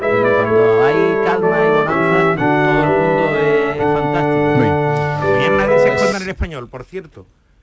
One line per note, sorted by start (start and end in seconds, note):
0.00 0.47 G#3
0.00 1.40 E4
0.00 0.46 B4
0.00 0.24 E5
0.24 0.45 D5
0.45 0.93 A3
0.45 1.88 A4
0.45 1.39 C#5
0.93 1.40 G3
1.40 1.87 F#3
1.40 1.87 A3
1.40 1.88 D5
1.88 2.36 E3
1.88 2.37 C#4
1.88 2.38 G4
1.88 2.36 E5
2.37 2.84 D3
2.37 3.31 D4
2.37 2.83 F#4
2.37 2.82 F#5
2.82 3.29 G3
2.82 3.30 B4
2.82 3.77 E5
3.29 3.76 A3
3.29 3.76 C#4
3.29 5.21 A4
3.76 5.20 D3
3.76 5.65 D4
3.76 5.20 F#5
5.20 5.67 G3
5.20 6.13 B4
5.20 5.67 D5
5.67 6.13 G#3
5.67 6.13 B3
5.67 6.13 E5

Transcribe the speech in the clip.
El- Cuando hay calma y bonanza, todo el mundo es fantástico. Muy bien. Bueno, pero mañana nadie se Pues- esconda en el español, por cierto.